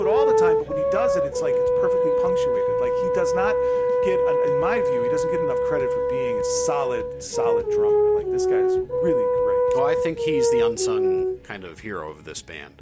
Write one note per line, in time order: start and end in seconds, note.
0.00 0.63 A4
0.67 1.30 C#5
1.31 7.31 B4
7.32 7.63 A#4
7.63 8.22 G#4
8.22 8.85 F#4
8.89 10.15 B4
10.15 10.76 A#4
10.76 11.39 F#4